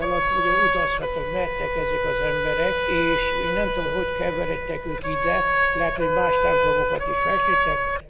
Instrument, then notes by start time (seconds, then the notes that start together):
oboe
0.00 C#5
1.00 B4
5.02 C#5
6.00 B4
6.99 C#5